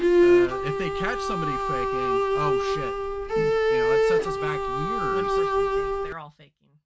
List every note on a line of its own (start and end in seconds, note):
0.00 0.47 F4
0.49 3.29 G4
3.29 4.23 A4
4.24 6.12 G4